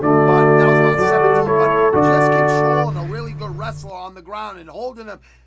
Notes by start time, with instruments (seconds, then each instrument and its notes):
0.00 tuba D3, trombone A3, horn F#4, trumpet D5
0.96 tuba F#3, trombone F#4, horn A4
1.20 tuba G3
1.44 tuba A3, trombone E4, trumpet C#5
1.92 tuba D3, trombone F#4, trumpet D5